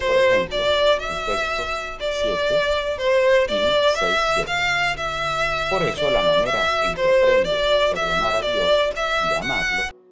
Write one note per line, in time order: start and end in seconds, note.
0.00 0.47 C5
0.51 0.99 D5
0.99 1.98 E5
2.00 2.98 D5
2.98 3.47 C5
3.47 3.95 D5
3.95 4.44 E5
4.46 4.96 F5
4.96 5.95 E5
5.97 6.45 D5
6.45 6.95 E5
6.96 7.44 C5
7.44 7.93 D5
7.95 8.42 E5
8.42 8.91 D5
8.96 9.41 E5
9.41 9.91 F#5